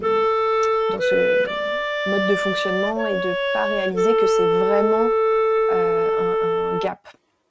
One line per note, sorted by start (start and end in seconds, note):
0.01 0.98 A4
0.98 1.46 B4
1.46 2.93 D5
2.95 3.93 C#5
3.93 6.88 A4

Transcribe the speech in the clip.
dans ce mode de fonctionnement et de pas réaliser que c'est vraiment euh, un, gap.